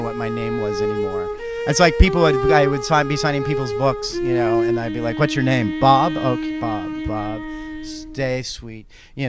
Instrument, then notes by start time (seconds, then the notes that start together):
viola
0.00 G#4
1.38 A#4
2.05 G4
2.72 G#4
4.12 F4
4.81 D#4